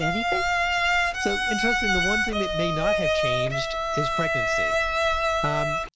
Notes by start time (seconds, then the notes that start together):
0.00 F5
1.13 F#5
2.32 D#5
3.50 E5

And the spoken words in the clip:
Anything? So interesting. The one thing that may not have changed is pregnancy. Um,